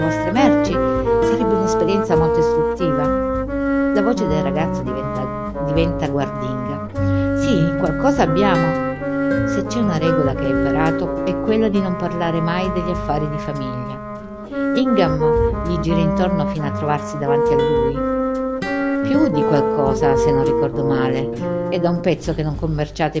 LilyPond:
\new Staff \with { instrumentName = "bassoon" } { \time 4/4 \tempo 4 = 87 dis'8 d'8 c'8 ais8 a4 ais4 | c'4 cis'4 fis4 gis4 | cis4 gis4 cis'2 | c'4 cis'4 gis8 c'8 cis'4 |
cis4 gis2.~ | gis4 cis'8 c'8 ais8 gis8 g4 | gis4 ais4 c'4 cis'4 | a4 ais4 ais,4 f4 | }